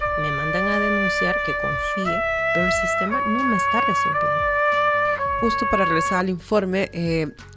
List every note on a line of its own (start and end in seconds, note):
0.00 2.05 D5
2.05 3.08 E5
3.10 4.13 C#5
4.13 5.17 D5
5.18 6.21 C#5